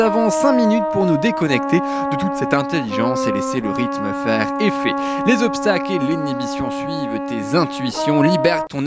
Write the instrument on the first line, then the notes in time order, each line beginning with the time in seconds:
trombone
0.00 D#4
1.44 C#4
2.88 C4
3.59 C#4
7.96 D#4